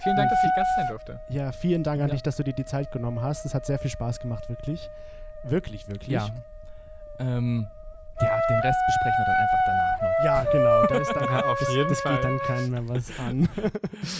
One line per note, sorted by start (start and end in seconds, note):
0.00 0.89 F#5
0.89 8.16 D#5
8.16 8.61 E5
8.61 9.97 F#5
9.98 10.43 E5
10.44 10.88 D5
10.88 12.70 C#5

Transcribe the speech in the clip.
Vielen Dank, dass ich Gast sein durfte. Ja, vielen Dank an Ja. dich, dass du dir die Zeit genommen hast. Es hat sehr viel Spaß gemacht, wirklich. Wirklich, wirklich. Ja. Ähm, ja, den Rest besprechen wir dann einfach danach noch. Ja, genau. Da ist dann, Ja, auf das, jeden das Fall. geht dann keinem mehr was an.